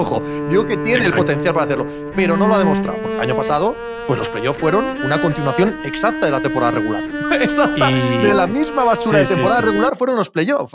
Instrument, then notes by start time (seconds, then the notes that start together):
cello
0.00 D3
2.13 G3
2.84 A3
3.53 A#3
4.61 C4
4.96 D4
5.31 A#3
5.68 D#4
7.10 D4
7.82 C4
8.47 A#3
9.21 C4
9.56 D#4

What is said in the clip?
Ojo, digo que tiene el potencial para hacerlo, pero no lo ha demostrado. Porque el año pasado, pues los playoffs fueron una continuación exacta de la temporada regular. exacta. Y- De la misma basura Sí, de sí, temporada sí. regular fueron los playoffs.